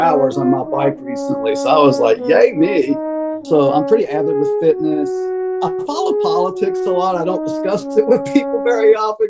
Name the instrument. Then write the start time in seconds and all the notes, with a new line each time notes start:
horn
0.00 C4
0.30 F4
0.63 D#4
0.95 C#4
2.16 B3
2.50 C#4
2.79 D#4
3.41 C#4
4.03 G#4
4.65 F#4
5.89 G#4
6.48 F#4
7.12 D#4
7.73 C#4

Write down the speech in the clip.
hours on my bike recently. So I was like, yay, me. So I'm pretty avid with fitness. I follow politics a lot. I don't discuss it with people very often